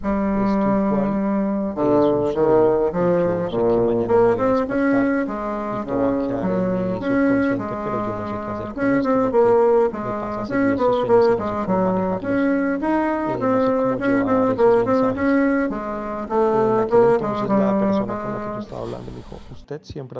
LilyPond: \new Staff \with { instrumentName = "bassoon" } { \time 4/4 \tempo 4 = 103 g2. d4 | dis4 f4 ais,4 ais8 c'8 | cis'4 gis4 cis4 fis4 | cis'4 gis2 cis'8 c'8 |
ais4 gis4 cis'8 b8 ais8 gis8 | fis4 cis'4 dis'4 c'4 | cis'8 c'8 ais8 c'8 cis'4 gis4 | a4 ais8 gis8 g4 gis4 | }